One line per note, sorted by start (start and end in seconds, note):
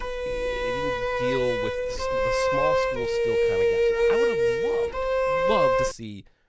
0.00 1.96 B4
1.98 2.95 C5
2.95 4.91 A#4
4.92 5.91 C5